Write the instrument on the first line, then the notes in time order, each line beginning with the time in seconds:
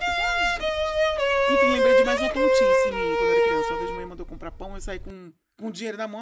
violin
0.00 F5
0.60 D#5
1.18 C#5
1.76 C5
2.05 C#5
2.17 D#5
2.35 C5
2.91 A#4